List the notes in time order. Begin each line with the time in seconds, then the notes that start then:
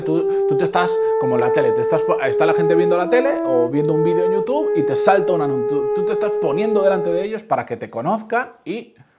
0.00 G4
0.72 A4
2.22 G#4
2.96 E4
3.73 A4
4.47 G#4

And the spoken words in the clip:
Tú, tú te estás, como la tele, te estás, está la gente viendo la tele o viendo un vídeo en YouTube y te salta un anuncio. Tú, te estás poniendo delante de ellos para que te conozcan y